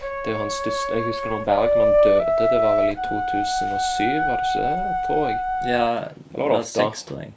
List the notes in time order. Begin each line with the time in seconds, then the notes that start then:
0.00 C#5
1.47 D5
2.19 E5
2.94 F#5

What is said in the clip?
Det er jo hans største Jeg husker når Bergman døde, det var vel i 2007, var det ikke det? Tror jeg. Ja, det var det var seks, tror jeg.